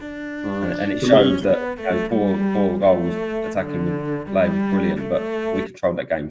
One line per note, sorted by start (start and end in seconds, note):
0.00 1.07 D4
1.07 1.43 C#4
1.44 1.77 B3
1.77 2.09 A3
2.09 2.81 G3
2.85 3.56 A3
3.56 4.25 D3
4.25 4.97 G3
4.98 5.67 A3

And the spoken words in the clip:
Hmm. and, and it shows that you know four four goals attacking with play was brilliant, but we controlled that game